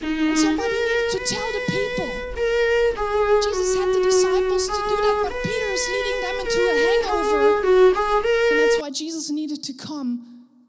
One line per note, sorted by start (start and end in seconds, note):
0.02 0.58 D#4
0.58 1.17 A#4
1.17 2.34 B4
2.36 2.95 A#4
2.96 3.52 G#4
3.52 4.68 F#4
4.68 5.27 G#4
5.30 6.45 B4
6.45 7.04 A#4
7.07 7.63 G#4
7.63 7.93 F#4
7.94 8.23 G#4
8.23 8.81 A#4